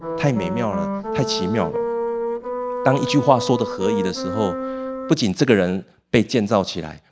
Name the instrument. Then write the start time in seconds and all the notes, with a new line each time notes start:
bassoon
0.00 E3
0.34 F#3
0.69 G3
1.02 A3
1.71 A#3
2.42 B3
3.78 A#3
4.13 C4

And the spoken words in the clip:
太美妙了，太奇妙了。”当一句话说的合宜的时候，不仅这个人被建造起来。